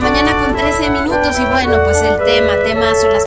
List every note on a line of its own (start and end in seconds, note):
0.00 0.53 D4
0.00 0.53 F#4
0.00 1.05 A4
0.00 0.54 D5
0.53 1.08 C#4
0.53 1.08 E4
0.53 0.81 E5
0.82 1.10 F#5
1.05 1.64 B3
1.05 1.34 D4
1.05 1.33 B4
1.05 1.65 G5
1.34 1.61 E4
1.34 1.65 C#5
1.63 2.19 A3
1.63 1.91 F#4
1.63 2.71 D5
1.63 2.19 F#5
1.93 2.18 D4
2.18 2.73 G#3
2.18 2.72 B4
2.18 3.26 E5
2.71 3.26 A3
2.71 3.26 A4
2.71 3.26 C#5